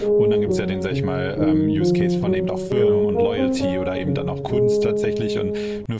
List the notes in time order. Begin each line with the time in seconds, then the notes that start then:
0.00 G#3
0.47 F#3
0.90 C#3
1.37 D#3
1.79 F3
2.25 F#3
2.69 G#3
3.14 A#3
3.36 C4
3.59 C#4
4.04 C#3
4.49 G#3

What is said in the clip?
Und dann gibt's ja den, sag ich mal, ähm, Use Case von eben auch Firmen genau. und Loyalty oder eben dann auch Kunst tatsächlich. Und nur